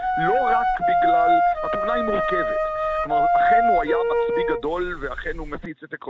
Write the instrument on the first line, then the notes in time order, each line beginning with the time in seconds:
flute
0.00 F#5
0.79 F5
1.53 D#5
3.08 F5
3.85 A#4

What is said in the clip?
לא רק בגלל, התמונה היא מורכבת. כלומר, אכן הוא היה מצביא גדול, ואכן הוא מפיץ את,